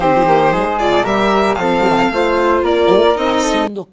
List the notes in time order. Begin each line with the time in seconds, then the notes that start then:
0.00 C4 D#4 G4 C5
0.27 A#3
0.52 G#3 G#4
0.78 F4 D5
1.03 G3 G4 A#4 E5
1.54 F3 C4 A4 F5
2.10 A3 F4 C5
2.62 A#3 A#4 D5
3.15 C4 D#4 D#5
3.42 A4